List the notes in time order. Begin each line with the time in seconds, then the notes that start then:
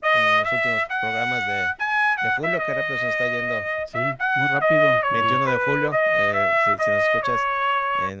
0.02 D#5
0.44 E5
0.89 F#5
1.78 G#5
2.17 F#5
2.42 E5
2.58 D#5
3.93 E5
4.19 F#5
4.60 D#5
5.02 C#5
5.46 B4
5.91 D#5
6.33 E5
6.78 D#5
7.22 C#5